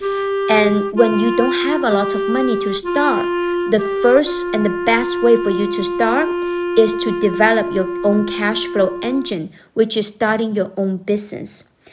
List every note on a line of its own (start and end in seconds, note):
0.00 0.94 G4
0.94 1.86 F4
1.86 2.80 G4
2.82 3.75 F4
3.75 4.21 G4
4.22 9.35 F4